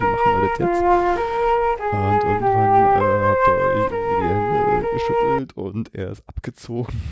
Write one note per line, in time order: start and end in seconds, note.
0.00 0.58 A#4
0.59 1.16 F4
1.16 1.76 A#4
1.79 2.39 G#4
2.40 2.99 G4
2.99 3.89 C5
3.90 4.20 A#4
4.20 4.80 G#4
4.82 5.39 A#4